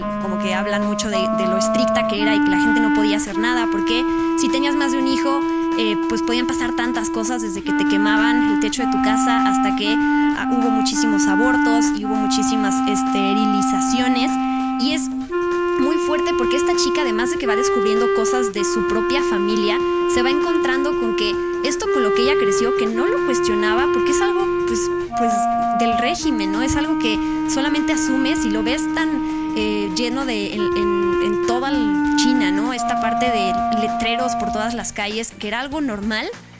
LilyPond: \new Staff \with { instrumentName = "clarinet" } { \time 4/4 \tempo 4 = 55 gis4 a4 d'4 e'4~ | e'2. d'4 | c'4 d'8 c'8 d'4 c'4~ | c'2 f'2 |
g'4 f'2. | g'4 f'2 ais4 | dis'1 | f'4 d'4 ais2 | }